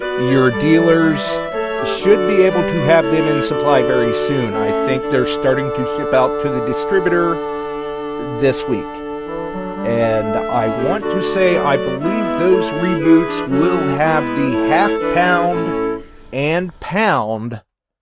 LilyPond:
<<
  \new Staff \with { instrumentName = "clarinet" } { \time 4/4 \tempo 4 = 120 d''2 e''2 | d''2 cis''4 d''4~ | d''4 e''4 fis''2~ | fis''1~ |
fis''1 | e''2 d''2 | e''4 cis''4 b'4 a'4 | b'4 cis''4 b'4 a'4 | }
  \new Staff \with { instrumentName = "clarinet" } { \time 4/4 b'8 cis''8 d''2 cis''4 | a'4 b'4 a'2~ | a'1~ | a'1~ |
a'1~ | a'4. g'8 fis'2 | e'4. a'8 gis'4 fis'4 | e'4. a'4 gis'8 e'4 | }
  \new Staff \with { instrumentName = "viola" } { \time 4/4 fis'4 a'4 b'4 a'8 g'8 | fis'4 g'8 fis'8 e'4 fis'4~ | fis'4 cis'4 d'2~ | d'1~ |
d'1~ | d'4 cis'4 a2 | b4 a8 e'4 d'8 cis'4 | b4 e'4 d'4 cis'4 | }
  \new Staff \with { instrumentName = "bassoon" } { \time 4/4 b4 g8 fis8 g8 e8 a4 | d4 g4 a4 d4~ | d4 a4 d2~ | d1~ |
d2~ d8 e8 fis8 g8 | a4 a,4 d4 fis4 | gis4 a4 e4 fis4 | gis4 a4 e4 a,4 | }
>>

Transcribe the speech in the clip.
Your dealers should be able to have them in supply very soon. I think they're starting to ship out to the distributor this week. And I want to say I believe those reboots will have the half pound and pound